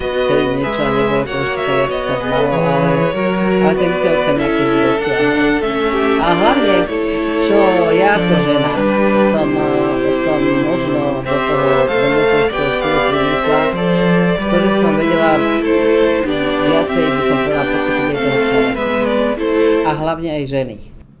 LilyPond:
<<
  \new Staff \with { instrumentName = "violin" } { \time 4/4 \tempo 4 = 96 dis''4 e''4 fis''8 e''8 dis''4 | cis''2 d''4 e''4 | fis''4 e''4 d''4 cis''4~ | cis''4 d''4 b'4 c''4~ |
c''2 e''4 f''4 | g''8 f''8 e''4 d''2 | e''4 c''4 d''4 e''4 | g''4 f''4 e''8 d''8 c''4 | }
  \new Staff \with { instrumentName = "violin" } { \time 4/4 b'2 cis''4. b'8~ | b'4 ais'4 b'4 a'4~ | a'4. g'8 f'8 g'8 a'4~ | a'2 g'2~ |
g'2 c''2 | d''4. c''4. b'4~ | b'4 a'4 g'2~ | g'4 a'4 b'4 a'4 | }
  \new Staff \with { instrumentName = "viola" } { \time 4/4 fis'4 gis'4 fis'4. gis'16 a'16 | gis'4 fis'2 e'4 | d'4 cis'4 d'4 e'4~ | e'4 d'2 e'4~ |
e'2 g'4 a'4 | g'4. a'16 ais'16 a'4 g'4 | e'2 d'4 c'4 | d'4 c'4 b4 e'4 | }
  \new Staff \with { instrumentName = "cello" } { \time 4/4 b4 gis4 ais4 b4 | e4 fis4 b4 cis'4 | d'4 a4 ais4 a4~ | a4 f8 d8 g4 c4~ |
c2 c'8 b8 a4 | b4 c'4 f4 g4 | gis4 a4 b4 c'4 | b4 a4 gis4 a4 | }
>>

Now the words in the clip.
chceli niečo a nebolo to vždy tak, jak sa malo, ale, ale ten výsledok sa nejako vždy dosiahol. A hlavne, čo ja ako žena som, som možno do toho manažerského štýlu priniesla, to, že som vedela viacej, by som povedala, pochopiť aj toho človeka. A hlavne aj ženy.